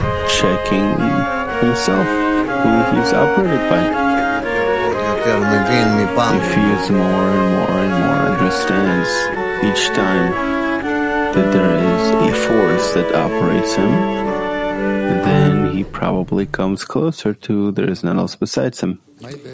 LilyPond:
<<
  \new Staff \with { instrumentName = "clarinet" } { \time 4/4 \tempo 4 = 122 dis''2 f''4 fis''4~ | fis''4 f''4 fis''4 dis''4 | f''4 cis''4 dis''4 f''4~ | f''8 fis''8 gis''4 dis''2 |
f''4 fis''4 gis''4 a''4~ | a''4 gis''4 fis''4 e''4~ | e''4 d''2 cis''4~ | cis''4 d''4 b'4 a'4 | }
  \new Staff \with { instrumentName = "flute" } { \time 4/4 c''2 cis''2 | c''4 gis'4 ais'4 gis'4~ | gis'4 ais'4 c''8 ais'8 gis'4 | ais'4 gis'8 ais'8 c''2 |
cis''2 b'4 a'8 b'8 | cis''2 a'4 b'4 | a'4 b'2 a'4~ | a'2~ a'8 g'4 fis'8 | }
  \new Staff \with { instrumentName = "cello" } { \time 4/4 gis'2. ais'4 | dis'4 cis'2 dis'4 | cis'8 dis'8 f'8 fis'8 gis'8 fis'8 f'8 dis'8 | cis'2 gis'2~ |
gis'4 cis'8 dis'8 f'4 fis'4~ | fis'4 e'4 d'2 | cis'4 fis'4 e'2~ | e'4 d'2. | }
  \new Staff \with { instrumentName = "double bass" } { \time 4/4 gis2 cis'8 c'8 ais4 | gis4 cis'8 c'8 ais4 c'4 | cis'4 ais4 gis4 cis'8 c'8 | ais4 f8 fis8 gis2 |
cis'4 ais4 gis4 fis8 gis8 | a8 b8 cis'4 d'4 g4 | a2 gis4 a4 | g4 fis4 g4 d4 | }
>>